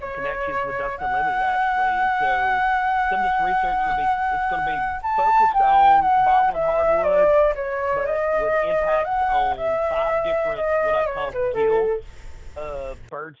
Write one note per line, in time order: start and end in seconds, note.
0.00 0.97 C#5
0.97 5.01 F#5
5.02 5.53 A5
5.53 6.01 G5
6.01 6.52 F#5
6.53 7.03 E5
7.03 7.53 D5
7.55 8.05 C#5
8.05 9.04 D#5
9.04 9.55 F#5
9.56 10.56 E5
10.56 11.06 D#5
11.06 11.31 C#5
11.33 11.53 B4
11.53 12.04 A4